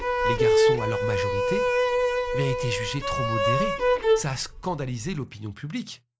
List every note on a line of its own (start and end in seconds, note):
0.00 0.38 B4
0.38 0.77 A4
0.77 2.99 B4
3.00 3.79 C#5
3.79 3.99 B4
4.02 4.22 A4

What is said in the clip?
les garçons à leur majorité, eh a été jugée trop modérée. Ça a scandalisé l'opinion publique.